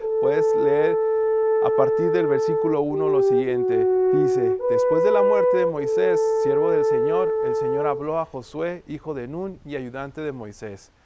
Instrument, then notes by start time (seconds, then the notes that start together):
horn
0.00 A4
2.90 G4
3.45 F#4
4.59 B4
5.75 A4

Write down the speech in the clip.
puedes leer a partir del versículo 1 lo siguiente. Dice, después de la muerte de Moisés, siervo del Señor, el Señor habló a Josué, hijo de Nun y ayudante de Moisés.